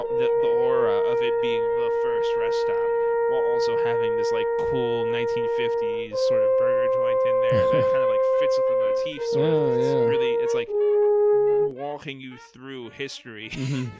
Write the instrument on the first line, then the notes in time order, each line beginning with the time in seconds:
horn
0.00 A#4
6.11 C5
9.17 A#4
10.67 G#4